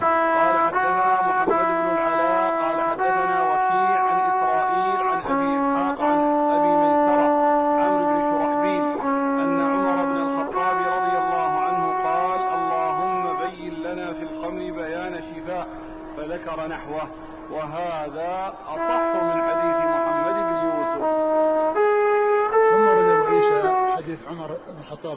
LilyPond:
\new Staff \with { instrumentName = "trombone" } { \time 4/4 \tempo 4 = 80 e'4 fis'4 e'2 | fis'2. cis'4 | d'1 | cis'2 fis'2~ |
fis'2 dis'2~ | dis'1~ | dis'4 e'2. | dis'4 gis'4 a'4 gis'8 fis'8 | }